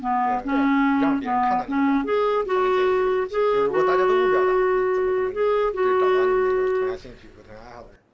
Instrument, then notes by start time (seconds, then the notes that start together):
clarinet
0.00 B3
0.44 C#4
1.22 B3
1.67 C#4
2.04 G#4
2.45 F#4
3.30 G#4
3.70 F#4
5.32 G#4
5.73 F#4